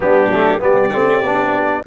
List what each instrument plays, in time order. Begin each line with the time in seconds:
0.00 tuba G3, trombone B3, horn D4, trumpet G4
0.29 tuba F#3, trombone A3
0.59 tuba G3, trombone B3, horn G4, trumpet D5
0.92 tuba A3, trombone C4
1.22 tuba B3, trombone D4